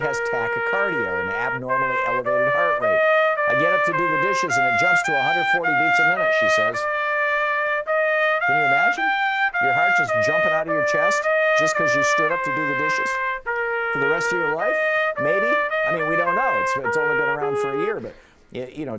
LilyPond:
\new Staff \with { instrumentName = "trumpet" } { \time 4/4 \tempo 4 = 107 ais'2. c''4 | d''4 dis''4 d''4 c''4 | f''4 g''4 f''4 dis''4 | d''2 dis''4 f''4 |
g''4 f''4 dis''4 d''4 | dis''4 d''4 c''2 | ais'2 dis''4 d''4 | dis''8 d''8 c''4 ais'4 gis'4 | }